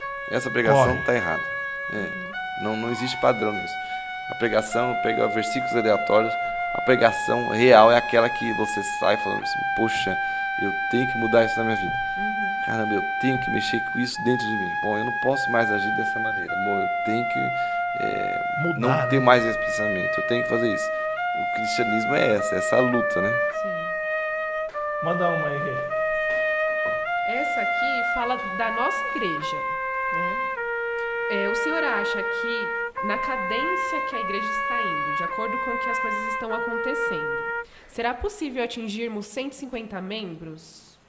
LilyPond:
\new Staff \with { instrumentName = "trumpet" } { \time 4/4 \tempo 4 = 51 cis''2 fis''2 | f''2 gis''2 | g''1 | gis''4 g''4 f''2 |
dis''2 f''4 dis''8 d''8 | dis''4 d''4 dis''4 f''4 | cis''4 c''4 ais'2 | c''4 cis''4 c''4 ais'4 | }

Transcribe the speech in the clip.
Essa pregação está errada. É, não, não existe padrão nisso. A pregação pega versículos aleatórios, A pregação real é aquela que você sai falando assim, poxa, eu tenho que mudar isso na minha vida. Uhum. Caramba, eu tenho que mexer com isso dentro de mim. Bom, eu não posso mais agir dessa maneira. Bom, eu tenho que é, Mudar, não né? ter mais esse pensamento. Eu tenho que fazer isso. O cristianismo é essa, essa luta, né? Sim. Manda uma aí, Rê. Essa aqui fala da nossa igreja. Né? É, o senhor acha que na cadência que a igreja está indo, de acordo com o que as coisas estão acontecendo, será possível atingirmos 150 membros?